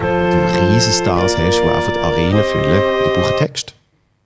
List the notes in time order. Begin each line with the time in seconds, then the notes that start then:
0.00 F3 F4 A4 C5
1.16 A#3 A#4 D5
2.28 C4 G4 C5 D#5